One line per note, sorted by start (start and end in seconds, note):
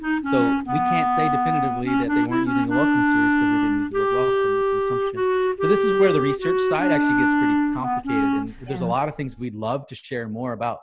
0.00 0.21 D#4
0.21 0.62 C#4
0.65 1.83 B3
1.83 2.04 C#4
2.06 2.26 D4
2.28 2.45 E4
2.45 2.65 C#4
2.67 3.91 D4
3.91 5.13 G4
5.13 5.54 F#4
5.57 6.38 G4
6.38 6.77 F#4
6.77 7.79 D4
7.79 8.00 B3
8.04 8.45 C#4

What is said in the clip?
So mm. we can't say definitively that they weren't using a welcome series because they didn't use the word welcome. That's an assumption. So this is where the research side actually gets pretty complicated. And yeah. there's a lot of things we'd love to share more about.